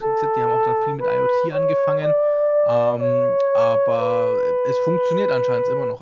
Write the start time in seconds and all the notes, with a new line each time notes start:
0.00 A4
1.00 B4
1.51 C#5
2.01 D5
2.99 C#5
3.98 B4